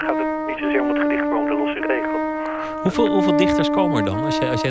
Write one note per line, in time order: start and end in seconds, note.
0.00 0.59 D#4
0.59 1.76 D4
1.78 2.93 D#4
2.93 4.09 D4
4.09 4.68 D#4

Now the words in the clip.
gaat het niet zozeer om het gedicht, maar om de losse regel. Hoeveel, hoeveel dichters komen er dan? Als jij, als jij